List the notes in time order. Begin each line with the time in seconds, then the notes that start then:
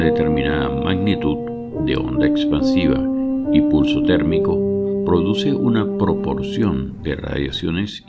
0.00 A#3
1.75 D#4
2.14 D4
2.58 C4
3.44 D4
4.28 G3